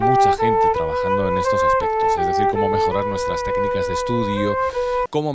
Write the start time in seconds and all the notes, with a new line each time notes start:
0.00 G4
0.38 A4
0.73 B4
1.44 C5
1.81 A4
2.16 G4
2.54 A4
2.90 B4
4.35 C5
4.73 B4